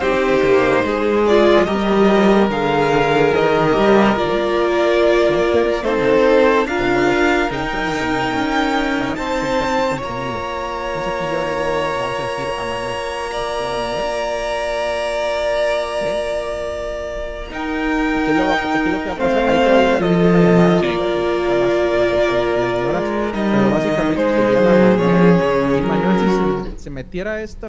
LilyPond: <<
  \new Staff \with { instrumentName = "violin" } { \time 4/4 \tempo 4 = 72 c''4. d''8 dis''4 f''4 | dis''4 d''2 c''4 | f''4 g''2 a''4 | ais''1~ |
ais''1~ | ais''4 g''2 f''4 | dis''4 d''2. | dis''4 c''4 cis''4 ais'4 | }
  \new Staff \with { instrumentName = "violin" } { \time 4/4 g'4 gis'4 ais'2~ | ais'2. a'4 | ais'2. c''4 | cis''1 |
d''1~ | d''4 ais'2 c''4 | a'4 ais'2.~ | ais'4 gis'2~ gis'8 fis'8 | }
  \new Staff \with { instrumentName = "viola" } { \time 4/4 dis'4. f'8 g'4 gis'4~ | gis'8 g'8 f'2 dis'4 | f'4 dis'2. | f'1~ |
f'1~ | f'4 dis'2 c'4 | f'1 | dis'2 cis'2 | }
  \new Staff \with { instrumentName = "cello" } { \time 4/4 c'8 ais8 gis4 g4 d4 | dis8 g8 ais2 c'4 | d'4 dis'4 cis'4 c'4 | ais1~ |
ais1~ | ais4 dis'2 a4 | f4 ais2~ ais8 gis8 | g8 dis8 gis8 fis8 f8 cis8 fis4 | }
>>